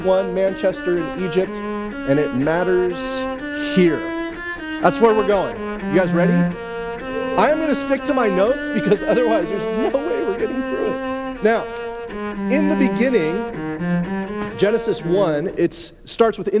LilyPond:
\new Staff \with { instrumentName = "cello" } { \time 4/4 \tempo 4 = 124 ais4 dis'8 d'8 c'8 ais8 gis4 | cis'4 ais4 c'4 d'4 | e'4 f'8 dis'8 cis'8 c'8 ais8 gis8 | g8 f4 ais4 c'4 cis'8~ |
cis'8 c'4 d'4 dis'4 a8~ | a8 ais4 c'2 ais8~ | ais4 gis8 g4. ais4 | dis8 f8 g8 gis8 ais4 dis4 | }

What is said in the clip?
1, Manchester in Egypt, and it matters here. That's where we're going. You guys ready? I am going to stick to my notes because otherwise there's no way we're getting through it. Now, in the beginning, Genesis 1, it starts with in